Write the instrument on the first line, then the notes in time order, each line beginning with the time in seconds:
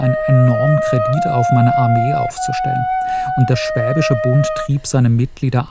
flute
0.00 D#5
1.13 F5
2.34 F#5
3.51 D#5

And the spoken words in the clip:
einen enormen Kredit auf, um eine Armee aufzustellen. Und der Schwäbische Bund trieb seine Mitglieder